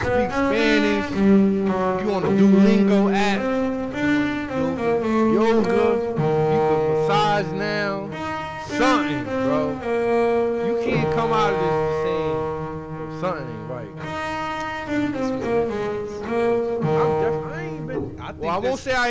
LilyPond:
\new Staff \with { instrumentName = "double bass" } { \time 4/4 \tempo 4 = 107 b8 cis'8 d'4 g4 fis4 | g2 c'4 d'4 | c'8 ais8 a4 ais4 dis4~ | dis2~ dis8 dis'4 d'8~ |
d'8 c'4 ais2 dis8~ | dis1~ | dis4 dis'4. d'8 c'8 ais8 | gis4 ais4 dis2 | }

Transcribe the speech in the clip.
speak Spanish. You on the Duolingo app, You doing yoga? yoga. You can massage now. Something, bro. You can't come out of this the same or something ain't right. Maybe this was meant for us. But I'm def. I ain't been. I think well, I won't say I